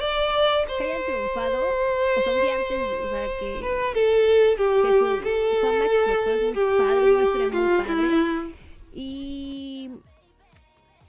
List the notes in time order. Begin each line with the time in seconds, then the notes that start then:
0.00 D5
0.68 C5
3.61 B4
3.94 A4
4.57 G4
5.23 A4
6.54 G4
7.52 F4
7.87 E4